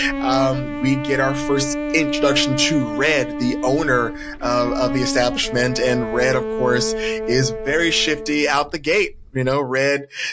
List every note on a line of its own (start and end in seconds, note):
0.00 0.51 C#4
0.51 4.39 D4
4.40 5.43 C#4
5.43 8.53 A3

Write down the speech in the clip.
um, we get our first introduction to Red, the owner of, of the establishment, and Red, of course, is very shifty out the gate. You know, Red